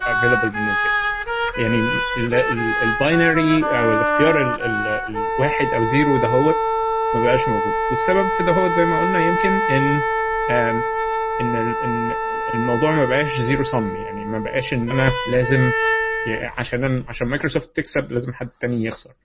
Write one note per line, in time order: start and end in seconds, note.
0.00 0.50 F#4
0.53 1.26 G#4
1.26 1.51 A#4
1.53 2.30 B4
2.30 2.55 A4
2.55 3.07 G#4
3.10 3.33 F#4
3.33 3.59 E4
3.60 4.59 D4
4.59 5.10 F#4
5.13 14.86 A4
14.86 15.37 B4
15.41 16.43 A4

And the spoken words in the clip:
available بالنسبة لي. يعني ال binary أو الاختيار ال- ال- الواحد أو zero ده هو ما بقاش موجود. والسبب في ده هو زي ما قلنا يمكن إن إن إن الموضوع ما بقاش zero sum. يعني ما بقاش إن أنا لازم عشان عشان مايكروسوفت تكسب لازم حد تاني يخسر.